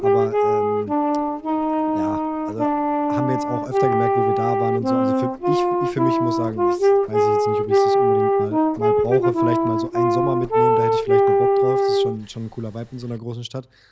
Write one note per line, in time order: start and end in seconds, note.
0.00 0.28 G4
0.28 0.84 G#4
0.84 1.40 D4
1.40 2.54 D#4
2.54 3.67 D4
3.69 4.80 G4
4.80 5.36 C4
5.38 5.93 F4
5.93 6.50 E4
6.53 6.78 F4
6.78 7.06 G4
7.11 7.66 G#4
7.66 8.48 G4
8.48 8.77 D#4
8.78 9.07 G#4
9.07 9.19 G4
9.19 9.32 F4
9.32 9.88 E4
9.90 10.46 F4
10.49 11.05 A4
11.05 12.18 G4